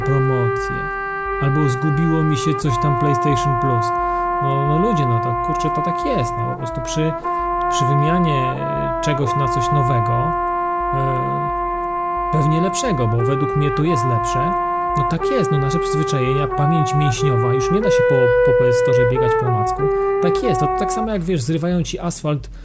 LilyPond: \new Staff \with { instrumentName = "trombone" } { \time 4/4 \tempo 4 = 91 g'1 | f'1~ | f'2 e'4 f'4~ | f'4 e'4 f'2~ |
f'1 | g'4 f'2 g'4~ | g'4 fis'4 g'4 b'4~ | b'4 a'8 fis'8 g'4 fis'4 | }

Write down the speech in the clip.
promocje, albo zgubiło mi się coś tam PlayStation Plus. No, no ludzie, no to kurczę, to tak jest, no po prostu przy, przy wymianie czegoś na coś nowego, yy, pewnie lepszego, bo według mnie to jest lepsze, no tak jest, no nasze przyzwyczajenia, pamięć mięśniowa, już nie da się po, po PS biegać po omacku. Tak jest, to tak samo jak wiesz, zrywają ci asfalt